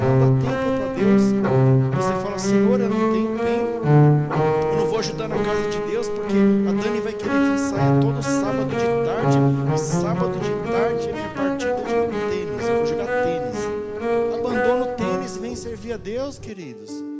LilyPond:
\new Staff \with { instrumentName = "double bass" } { \time 4/4 \tempo 4 = 124 c4 c'4 g4 c4 | fis4 g4 a4 ais4 | d4 dis2 gis4~ | gis4 g4 gis4 cis'4 |
cis4 cis'8 c'8 ais4 cis4 | dis8 f8 fis8 gis8 ais4 dis'8 cis'8 | b8 ais8 gis4 ais4 b4 | gis4 ais4 b4 fis4 | }